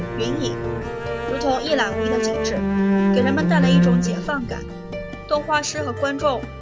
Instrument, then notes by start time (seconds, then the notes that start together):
cello
0.00 A#2
0.82 A#3
1.68 A3
2.52 G3
3.37 F3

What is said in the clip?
云影，如同一览无遗的景致。给人们带来一种解放感。动画师和观众